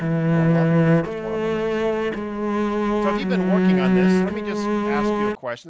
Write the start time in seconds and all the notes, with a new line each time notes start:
0.00 E3
1.05 A3
2.14 G#3
3.20 F#3
4.29 G#3